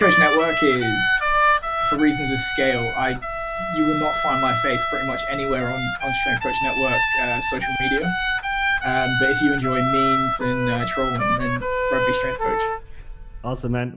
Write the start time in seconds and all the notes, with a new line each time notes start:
0.00 D5
0.38 E5
0.80 F#5
1.20 D5
1.62 E5
1.98 F#5
3.21 E5
5.58 F5
6.00 G5
6.40 A5
7.60 G5
8.02 F#5
8.42 G5
8.80 F#5
9.62 E5
10.39 B4
10.79 E5
11.18 D5
11.38 C#5
11.61 B4
12.39 A4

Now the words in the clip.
Coach Network is for reasons of scale. I you will not find my face pretty much anywhere on on Strength Coach Network uh, social media. Um, but if you enjoy memes and uh, trolling, then Rugby Strength Coach. Awesome, man.